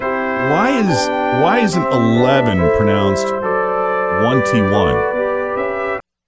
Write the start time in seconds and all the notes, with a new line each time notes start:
0.00 C4 E4 G4 C5
0.86 B3 D4 G5
1.71 C4 E5
2.15 B3 D4
2.56 A3 E4 C5
2.99 G3
3.42 F#3 A4 D5
4.27 G3 G4 B4
4.71 A3 F#4
5.12 B3 G4
5.56 C#4 E5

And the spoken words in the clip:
why is why isn't eleven pronounced one t one?